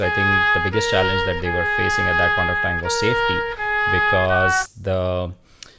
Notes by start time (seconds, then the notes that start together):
0.01 G#4
0.71 A#4
1.44 G#4
2.83 A#4
3.57 G#4
4.29 F#4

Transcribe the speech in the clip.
I think the biggest challenge that they were facing at that point of time was safety because the